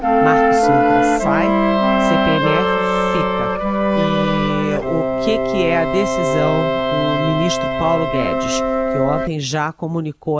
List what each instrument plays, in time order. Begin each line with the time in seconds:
0.00 bassoon A3, clarinet C4, oboe A4, flute F5
0.60 clarinet D4, oboe B4
1.18 bassoon G3, clarinet E4, oboe C5, flute E5
1.78 clarinet C4
2.41 bassoon F#3, clarinet A4, flute D5
3.57 bassoon G3, clarinet G4, oboe B4
4.80 bassoon C3, oboe C5, flute E5
8.09 bassoon C4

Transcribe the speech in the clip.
Marco Sintra sai, CPMF fica. E o que, que é a decisão do ministro Paulo Guedes, que ontem já comunicou